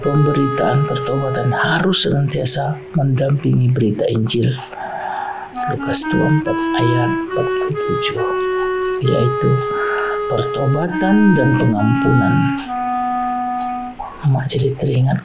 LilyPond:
\new Staff \with { instrumentName = "clarinet" } { \time 4/4 \tempo 4 = 138 gis'1 | fis'1~ | fis'1~ | fis'8. b8 cis'8 dis'4 e'4~ e'16~ |
e'8. fis'4 gis'4 fis'4~ fis'16~ | fis'8. gis'2.~ gis'16~ | gis'4 dis'2 cis'4~ | cis'4 b2. | }